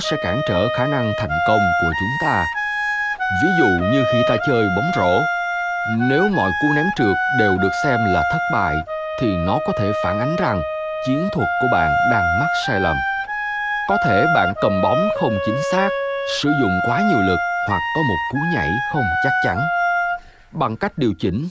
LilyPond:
\new Staff \with { instrumentName = "clarinet" } { \time 4/4 \tempo 4 = 95 dis''2 f''4 ais''4 | gis''4 fis''4 dis''4 f''4~ | f''4. fis''8 gis''4 fis''4 | f''2 dis''2~ |
dis''2 f''2 | g''4 gis''4 f''4 dis''4 | cis''2 f''2 | ais''4 gis''4 fis''4 f''4 | }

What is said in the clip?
sẽ cản trở khả năng thành công của chúng ta. Ví dụ như khi ta chơi bóng rổ, nếu mọi cú ném trượt đều được xem là thất bại, thì nó có thể phản ánh rằng chiến thuật của bạn đang mắc sai lầm. Có thể bạn cầm bóng không chính xác, sử dụng quá nhiều lực hoặc có một cú nhảy không chắc chắn. Bằng cách điều chỉnh